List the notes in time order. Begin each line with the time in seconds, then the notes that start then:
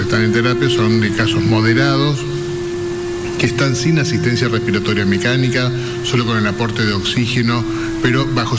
0.00 F4
1.07 E4
2.14 F4
7.49 E4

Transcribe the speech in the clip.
están en terapia, son de casos moderados, que están sin asistencia respiratoria mecánica, solo con el aporte de oxígeno, pero bajo